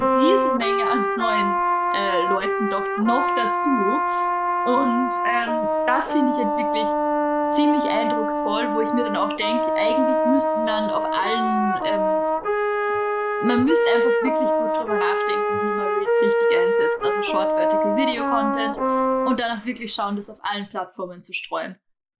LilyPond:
\new Staff \with { instrumentName = "trombone" } { \time 4/4 \tempo 4 = 99 c'4 g'4 f'2 | g'4 f'2.~ | f'4 dis'4 d'2~ | d'2.~ d'8 dis'8~ |
dis'2~ dis'8 fis'4 dis'8~ | dis'8 gis'2 ais'4 dis'8~ | dis'8 gis'2 ais'4. | gis'8 dis'4. cis'4 c'4 | }